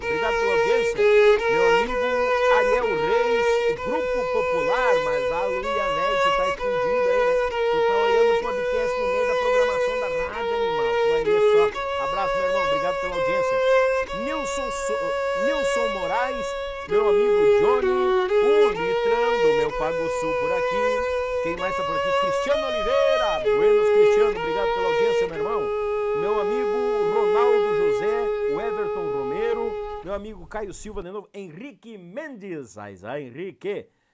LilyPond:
\new Staff \with { instrumentName = "violin" } { \time 4/4 \tempo 4 = 64 ais'4 gis'8 ais'8 b'4 ais'4 | b'2 cis''4 b'4 | ais'4 b'2 ais'4 | gis'8 cis''4. c''4 cis''4~ |
cis''2 gis'4 fis'8 gis'8 | ais'4 b'2 cis''4 | dis''4 gis'4 ais'4 gis'4~ | gis'1 | }